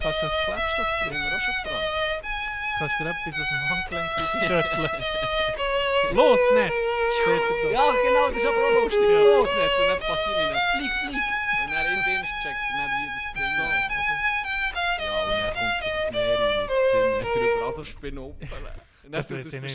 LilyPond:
\new Staff \with { instrumentName = "violin" } { \time 4/4 \tempo 4 = 108 dis''4 e''4 fis''4 dis''4 | gis''2 fis''4 e''4~ | e''4 dis''4 cis''4 b'4 | ais'2 b'4 ais'4 |
gis'4 cis''4 dis''4 f''8 fis''8 | gis''4 g''4 gis''2 | g''4 gis''4 g''8 f''8 dis''4 | f''8 dis''8 d''4 c''4 ais'4 | }